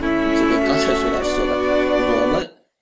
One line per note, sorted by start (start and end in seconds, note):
0.00 1.20 A3
0.00 1.21 C#4
0.00 0.61 E4
0.00 1.21 E5
0.62 2.42 F#4
1.21 2.42 B3
1.21 2.43 D4
1.21 2.41 D5